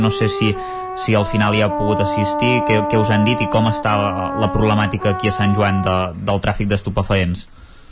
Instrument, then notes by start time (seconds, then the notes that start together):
trombone
0.00 G4
0.54 F#4
1.10 E4
1.65 D4
3.86 C#4
5.00 F#4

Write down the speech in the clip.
No sé si, si al final hi ha pogut assistir què, què us han dit i com està la, la problemàtica aquí a Sant Joan de, del tràfic d'estupefaents